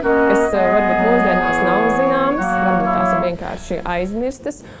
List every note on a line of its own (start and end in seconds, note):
0.00 0.49 A#3
0.00 0.47 C#4
0.00 0.49 F#4
0.00 1.41 D#5
0.51 0.96 G#3
0.51 2.38 B3
0.51 2.36 G#4
0.96 1.42 F#3
1.41 2.36 E3
1.41 3.29 C#5
2.36 3.31 F#3
2.36 3.31 A#3
2.36 2.83 F#4
2.84 3.31 E4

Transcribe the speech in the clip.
kas uh, varbūt mūsdienās nav zināmas, varbūt tās ir vienkārši aizmirstas,